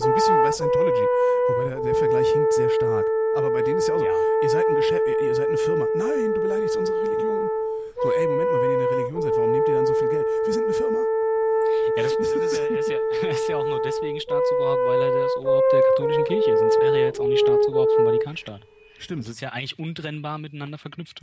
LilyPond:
\new Staff \with { instrumentName = "horn" } { \time 4/4 \tempo 4 = 105 a'4 b'2 a'4~ | a'1~ | a'1~ | a'2 b'2 |
a'1~ | a'1~ | a'4 b'2 c''4 | ais'8 a'4. gis'4 a'4 | }